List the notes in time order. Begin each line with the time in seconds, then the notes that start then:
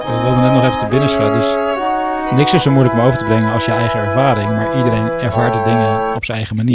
0.00 C4 D#4 D#5 G#5
0.89 C#4 G#4 C#5 E5
1.75 D#4 F#4 F#5
2.25 B4
2.64 E4 G#5
4.43 E3
5.30 A3 C#5 G5